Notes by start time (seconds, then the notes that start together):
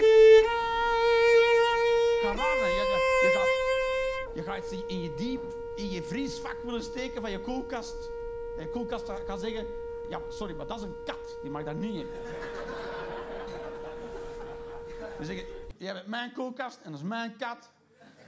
0.00 A4
0.43 A#4
2.37 C5
4.25 A#4